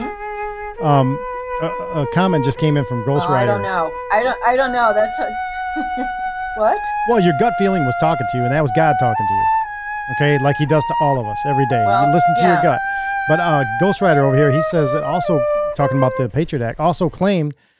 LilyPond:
\new Staff \with { instrumentName = "flute" } { \time 4/4 \tempo 4 = 118 gis'4. ais'8 b'2 | ais'4 b'2.~ | b'4 fis''2.~ | fis''4 gis''4 f''2~ |
f''4 fis''4 a''4 gis''4~ | gis''4 ais''4 gis''4 f''4~ | f''4 g''2~ g''8 f''8 | dis''4 d''8 dis''16 f''16 d''4 c''4 | }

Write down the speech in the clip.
Mhm. Um, a, a comment just came in from Ghost Oh, I don't know. I don't I don't know. That's a what? Well, your gut feeling was talking to you, and that was God talking to you. Okay, like He does to all of us every day. Well, you listen to yeah. your gut. But uh, Ghost Rider over here, he says it also talking about the Patriot Act, also claimed